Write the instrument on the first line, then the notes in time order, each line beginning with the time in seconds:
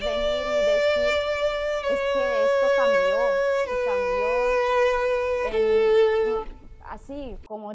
violin
0.00 D5
1.83 C#5
3.66 B4
5.51 A4